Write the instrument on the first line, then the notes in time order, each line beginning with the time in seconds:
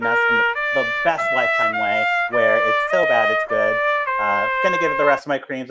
trumpet
0.01 A#4
0.54 D5
1.17 E5
1.73 F5
2.31 D5
2.88 D#5
3.49 D5
4.05 C5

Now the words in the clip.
mess in the, the best lifetime way, where it's so bad it's good. Uh, going to give it the rest of my creams.